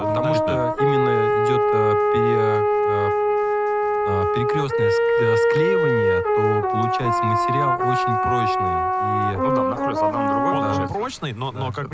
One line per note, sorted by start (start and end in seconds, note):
0.00 0.77 D#4
0.77 4.66 G#4
4.69 6.24 A#4
6.24 6.62 G#4
6.62 7.01 F#4
7.02 7.79 F4
7.79 9.34 F#4
9.36 9.75 C4
9.76 9.94 C#4
9.94 10.13 D#4
10.13 10.91 C#4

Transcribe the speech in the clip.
Да, потому что именно идет э, пере- э, э, перекрестное ск- склеивание, то получается материал очень прочный. И Ну да, внахлёст одна на другой. Он, он получается. прочный, но, Да, но как это